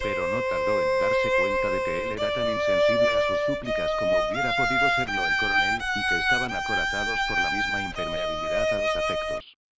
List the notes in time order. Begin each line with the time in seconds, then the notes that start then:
0.00 C5
2.17 D5
3.65 D#5
4.33 F5
5.07 G5
5.79 F#5
6.48 G5
7.95 D#5